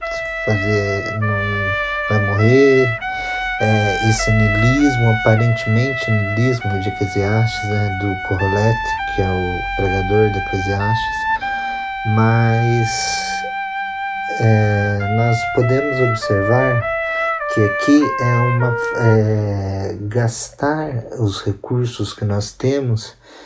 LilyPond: \new Staff \with { instrumentName = "trumpet" } { \time 4/4 \tempo 4 = 100 e''2 d''2 | e''4 fis''4 g''4 e''4 | fis''4 e''2 fis''4~ | fis''2 a''4 g''4~ |
g''2 a''4 g''4~ | g''1~ | g''4 f''4 e''4 d''4 | e''4 d''4 c''4 ais'4 | }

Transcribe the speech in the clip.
fazer, não vai morrer? é, esse nilismo, aparentemente nilismo de Eclesiastes, né, do Corrolete, que é o pregador de Eclesiastes, mas é, nós podemos observar que aqui é uma é, gastar os recursos que nós temos